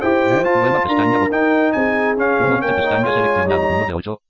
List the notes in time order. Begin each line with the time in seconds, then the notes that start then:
0.00 E4 G4 C5 G5
0.44 F4 A5
0.87 D4 A#4 A#5
1.30 D#4 G5
1.72 C4 G#4 G#5
2.17 C#4 F5
2.41 C4
2.61 A#3 C#5 G5
2.82 D#4
3.02 G#3 F4 G#5
3.46 G3 D#4 A#5